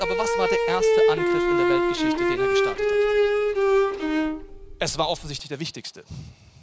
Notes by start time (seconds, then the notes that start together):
0.00 A#4
0.79 A4
1.17 F4
1.97 D#4
2.16 F4
2.36 G4
2.77 G#4
3.54 G4
3.99 D#4